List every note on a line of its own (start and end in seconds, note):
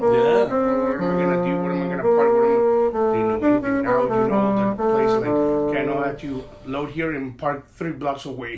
0.00 0.46 A#3
0.49 0.95 C4
0.98 2.01 F3
2.01 2.92 A#3
2.92 3.38 A3
3.41 3.61 D4
3.61 3.84 C#4
3.85 4.08 B3
4.08 4.29 A3
4.29 4.75 G3
4.77 5.22 A3
5.22 6.14 D3